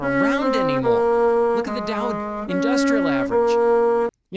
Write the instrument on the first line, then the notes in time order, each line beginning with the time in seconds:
bassoon
0.01 C#4
0.41 C4
0.82 A#3
1.65 G#3
2.47 C#4
3.30 A#3